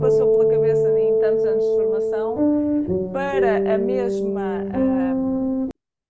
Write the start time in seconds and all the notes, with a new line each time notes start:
0.00 A3
2.36 D4
2.88 F#3
3.31 G3
4.74 C4